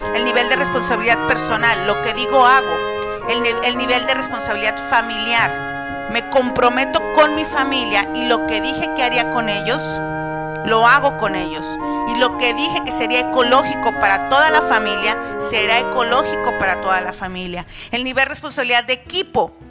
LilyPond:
<<
  \new Staff \with { instrumentName = "flute" } { \time 4/4 \tempo 4 = 112 c''4 cis''4 dis''4 f''4 | dis''2 cis''4 dis''4 | f''2.~ f''8 fis''8 | gis''2. g''4~ |
g''1~ | g''4. gis''8 ais''4 gis''4 | fis''4 gis''4 f''4. dis''8 | cis''2 c''2 | }
  \new Staff \with { instrumentName = "oboe" } { \time 4/4 gis'2 ais'8 c''8 cis''4 | c''2 ais'4 gis'4~ | gis'1~ | gis'4 c''4 ais'2~ |
ais'1~ | ais'1~ | ais'4 gis'2 f'4~ | f'4 ais'4 gis'2 | }
  \new Staff \with { instrumentName = "trombone" } { \time 4/4 dis'4 f'4 fis'4 gis'4~ | gis'2 f'8 fis'8 f'8 dis'8 | cis'1 | dis'2 f'4 dis'4~ |
dis'1~ | dis'2 f'8. fis'16 f'4 | dis'2 cis'4 c'4 | cis'4 dis'2. | }
  \new Staff \with { instrumentName = "tuba" } { \time 4/4 gis4 f4 dis4 cis4 | gis2 ais4 c'4 | cis'2 cis4 cis'4 | c'4 gis4 d'4 dis'4~ |
dis'4 dis2.~ | dis4 dis'4 d'2 | dis'4 c'4 cis'4 a4 | ais8 gis8 g4 gis2 | }
>>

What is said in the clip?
El nivel de responsabilidad personal, lo que digo hago. El, el nivel de responsabilidad familiar, me comprometo con mi familia y lo que dije que haría con ellos, lo hago con ellos. Y lo que dije que sería ecológico para toda la familia, será ecológico para toda la familia. El nivel de responsabilidad de equipo.